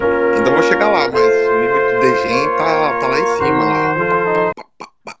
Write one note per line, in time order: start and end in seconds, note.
0.00 1.11 A#3
0.00 1.12 C#4
0.00 1.12 F4
0.00 1.13 A#4
1.11 2.25 A3
1.11 3.38 F4
1.11 2.82 C5
1.11 2.27 C5
2.26 3.40 A#3
2.26 3.39 C#5
2.82 3.95 A#4
3.38 3.95 D#3
3.38 3.95 F#4
3.38 4.53 C5
3.95 4.52 F3
3.95 4.25 F4
3.95 4.53 A4
4.25 4.53 D#4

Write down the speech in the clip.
ainda vou chegar lá, mas o nível de degen tá, tá lá em cima, lá, ó. Pá, pá, pá, pá, pá.